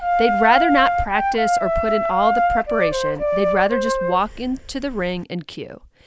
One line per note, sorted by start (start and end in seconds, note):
0.00 1.05 F5
1.09 1.35 G5
1.36 1.59 F5
1.59 2.10 E5
2.10 2.63 F5
2.66 2.91 D5
2.91 3.17 C5
3.18 3.69 D5
3.69 4.22 C5